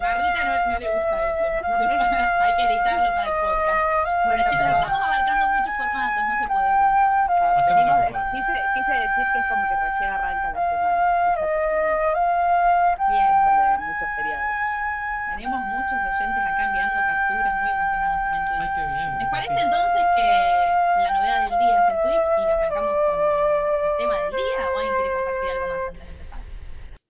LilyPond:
\new Staff \with { instrumentName = "flute" } { \time 4/4 \tempo 4 = 74 f''4 e''4 f''2 | dis''4 f''4 g''4 gis''4 | g''4 f''4 g''2~ | g''4 f''4 dis''4 f''4 |
g''4 gis''2 g''4~ | g''1 | f''2 g''8 f''8 e''4 | d''2 c''2 | }